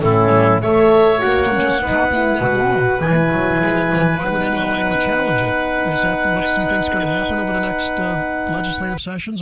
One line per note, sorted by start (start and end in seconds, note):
0.00 0.61 A2
0.00 0.61 C#4
0.00 0.61 E4
0.00 0.60 A4
0.61 1.21 A3
0.61 1.18 A4
0.61 1.81 C#5
0.61 1.21 E5
1.18 1.81 A#3
1.18 1.48 F#4
1.18 3.00 F#5
1.50 1.80 C#4
1.81 2.40 B3
1.81 2.11 D#4
1.81 8.98 B4
2.12 2.40 E4
2.40 3.00 B2
2.40 3.00 F#4
3.00 3.31 E3
3.00 4.21 E4
3.00 4.20 G#5
3.31 3.61 F#3
3.62 3.92 G#3
3.94 4.21 E3
4.21 8.98 B3
4.21 8.98 D#4
4.21 8.98 F#5